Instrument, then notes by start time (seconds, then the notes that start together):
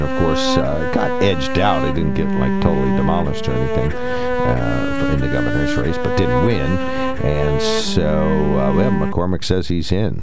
cello
0.01 C4
0.66 B3
1.30 C4
1.96 G3
3.25 A3
3.92 B3
4.58 C#4
5.19 D4
5.87 B3
6.51 C4
7.17 A3
7.83 G3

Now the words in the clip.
Of course, uh, got edged out. He didn't get like totally demolished or anything uh, in the governor's race, but didn't win. And so, uh, well, McCormick says he's in.